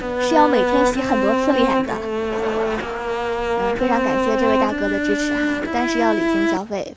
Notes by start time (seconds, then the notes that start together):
0.00 B3
0.94 C4
1.85 A3
2.81 A#3
3.78 C4
4.69 D4
5.65 E4